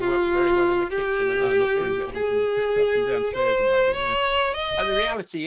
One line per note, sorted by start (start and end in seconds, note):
0.00 0.90 F4
0.90 2.11 G4
2.14 3.33 G#4
3.33 3.93 C5
3.93 4.53 C#5
4.53 5.14 D#5